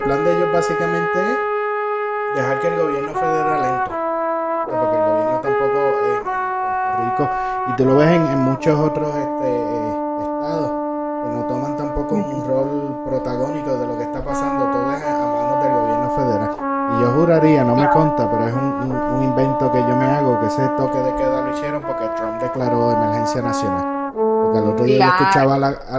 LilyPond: \new Staff \with { instrumentName = "trombone" } { \time 4/4 \tempo 4 = 77 gis'1 | fis'4 e'4 dis'4 gis'4 | fis'2 e'4 d'4~ | d'1~ |
d'2~ d'16 cis'4 d'8.~ | d'4~ d'16 cis'4 d'4. cis'16~ | cis'16 d'2.~ d'8. | e'4 d'4 cis'4 a4 | }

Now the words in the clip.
plan de ellos básicamente es dejar que el gobierno federal entre. O sea, porque el gobierno tampoco en, en Puerto Rico, y tú lo ves en, en muchos otros este, eh, estados, que no toman tampoco un rol protagónico de lo que está pasando, todo es a, a manos del gobierno federal. Y yo juraría, no me conta, pero es un, un, un invento que yo me hago, que ese toque de queda lo hicieron porque Trump declaró emergencia nacional. Porque al otro día yo escuchaba a la, a